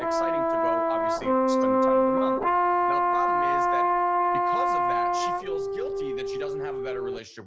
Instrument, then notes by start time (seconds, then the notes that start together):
trombone
0.00 E4
1.21 C4
2.43 F4
5.42 G4